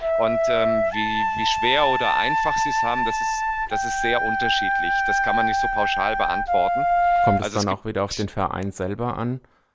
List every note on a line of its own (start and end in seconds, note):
0.00 0.91 E5
0.91 3.68 A5
3.70 6.47 G5
6.47 7.39 F5